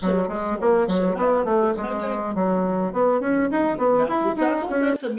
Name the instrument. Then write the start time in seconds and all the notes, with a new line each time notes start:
bassoon
0.02 F#3
0.28 G#3
0.60 A#3
0.87 F#3
1.17 B3
1.44 A3
1.76 G#3
2.34 F#3
2.93 B3
3.20 C#4
3.51 D#4
3.77 B3
4.08 E4
4.36 D#4
4.69 C#4